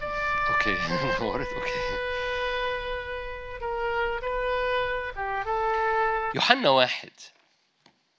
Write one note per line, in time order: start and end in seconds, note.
0.00 0.89 D5
0.89 1.20 C5
1.20 3.60 B4
3.60 4.21 A#4
4.21 5.12 B4
5.16 5.45 G4
5.45 6.34 A4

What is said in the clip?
okay نورت okay. يوحنا واحد.